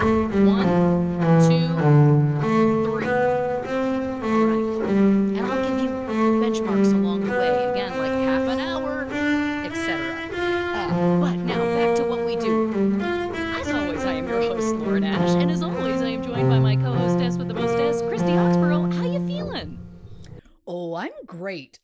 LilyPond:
\new Staff \with { instrumentName = "double bass" } { \time 4/4 \tempo 4 = 99 a8 g8 f4 e4 d4 | a4 b4 c'4 a4 | g4 c'4 a4 g4 | b4 c'2 d'4 |
e'4 f'4 f4 ais4~ | ais8 a8 g8 f'8 e'8 d'8 c'8 ais8 | a8 g8 f4 c'4 c4 | f4 ais4 f2 | }